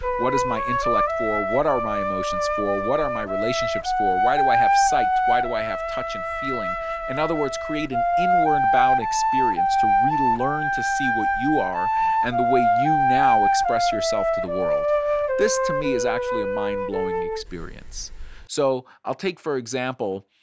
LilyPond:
\new Staff \with { instrumentName = "flute" } { \time 4/4 \tempo 4 = 110 b'4 cis''8 d''8 e''4 d''4~ | d''2 e''4 fis''4 | g''4 fis''4 e''2~ | e''2~ e''8 f''4 g''8~ |
g''8 a''4 g''4 a''8 g''4~ | g''4. a''4 f''4 g''8~ | g''4 f''8 e''4 d''4. | c''4 b'2 a'4 | }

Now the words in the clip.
what is my intellect for? What are my emotions for? What are my relationships for? Why do I have sight? Why do I have touch and feeling? In other words, create an inward bound experience to relearn to see what you are and the way you now express yourself to the world. This to me is actually a mind blowing experience. So I'll take, for example,